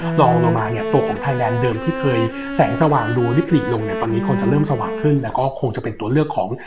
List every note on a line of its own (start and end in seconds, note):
0.00 0.58 E3
0.58 1.16 A3
1.16 1.74 B3
1.75 2.30 C4
2.30 2.88 C#4
2.94 3.18 D4
3.18 3.47 C#4
3.50 3.79 B3
3.79 4.08 A3
4.08 4.65 G3
4.65 5.24 A3